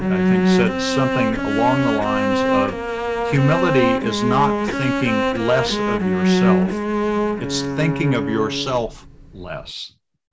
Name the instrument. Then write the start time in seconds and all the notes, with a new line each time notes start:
cello
0.00 F#3
0.67 C4
1.35 C#4
2.03 C4
2.68 A#3
3.36 C4
4.01 G#3
4.71 C#4
5.05 C4
5.35 A#3
5.70 G#3
6.00 F#3
6.71 G#3
7.38 C#3